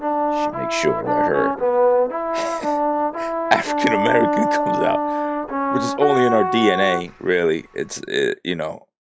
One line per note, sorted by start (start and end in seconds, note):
0.00 0.52 D4
0.52 1.04 E4
1.06 1.32 D4
1.32 1.58 C#4
1.59 2.09 B3
2.09 2.62 E4
2.62 3.13 D4
3.13 3.65 E4
3.65 5.48 D4
5.49 6.00 C#4
6.00 7.04 F#4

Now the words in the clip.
She makes sure that her African American comes out, which is only in our DNA, really. It's it, you know,